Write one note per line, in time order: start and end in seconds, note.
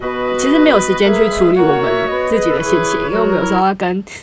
0.00 0.51 B2
0.00 1.03 F#4
0.00 1.54 B4
0.00 1.02 D#5
0.51 1.03 B3
1.03 1.29 A#3
1.03 1.53 G#4
1.03 1.55 E5
1.29 1.55 G#3
1.53 2.08 A#3
1.53 2.30 F#4
1.53 2.32 C#5
1.53 1.81 F#5
1.81 2.07 E5
2.07 2.58 B3
2.07 2.58 D#5
2.31 2.44 G#4
2.31 3.11 B4
2.47 2.60 A4
2.58 3.10 E3
2.58 3.11 G#4
2.58 3.61 C#5
3.10 3.62 F#3
3.10 3.37 F#4
3.10 3.62 A#4
3.37 3.62 E4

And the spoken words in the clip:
其实没有时间去处理我们自己的心情，因为我们有时候要跟